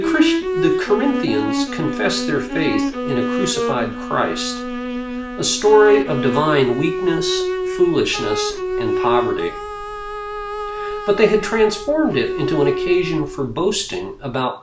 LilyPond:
\new Staff \with { instrumentName = "viola" } { \time 4/4 \tempo 4 = 144 e'4 fis'4 b4 cis'4 | b2 cis'4 b4~ | b8 ais8 b2.~ | b4. cis'4 b4 fis'8~ |
fis'2.~ fis'8 gis'8~ | gis'8 fis'2 gis'4.~ | gis'1~ | gis'4 fis'2. | }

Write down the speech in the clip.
Christ, the Corinthians confessed their faith in a crucified Christ, a story of divine weakness, foolishness, and poverty. But they had transformed it into an occasion for boasting about